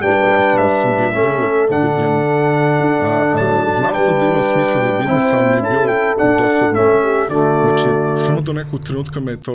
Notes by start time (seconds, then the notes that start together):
0.00 G3 D4 B4 G5
0.57 E5
1.12 A3 C#4 A4
1.69 D3 D4 F#5
2.80 D4
3.37 F#3 A5
3.92 G3 B4 G5
5.06 C4 E4 C5
5.59 C#4 A4 A5
5.87 G5
6.17 D4 F#5
6.73 A3 C#4 E5
7.02 G4
7.28 D3 A3 F#4 D5